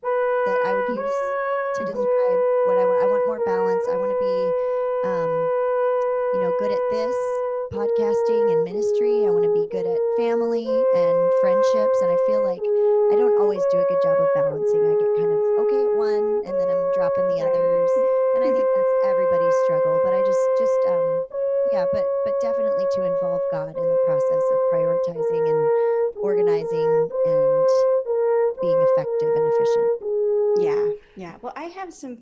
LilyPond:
\new Staff \with { instrumentName = "horn" } { \time 4/4 \tempo 4 = 62 b'4 cis''4 b'4. ais'8 | b'1 | ais'4 gis'4 ais'4 c''4~ | c''4 gis'4 cis''4 gis'4~ |
gis'4 cis''4 c''2~ | c''2 cis''2~ | cis''8 c''4. ais'4 gis'8 ais'8 | c''4 ais'8 c''8 ais'4 gis'4 | }